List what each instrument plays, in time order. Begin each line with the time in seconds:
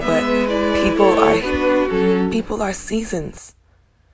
0.00 cello G#3, viola B3, violin B4 E5
0.49 viola E4, violin D5
0.95 cello A3, violin A4 C#5
1.40 cello B3, viola D4, violin F#4 B4
1.89 cello F#3, viola C#4, violin A4